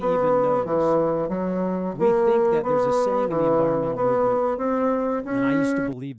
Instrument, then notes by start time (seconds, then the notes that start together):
bassoon
0.00 B3
0.64 E3
1.28 F#3
1.98 A#3
2.62 B3
3.29 E3
3.95 B3
4.57 C4
5.24 C#4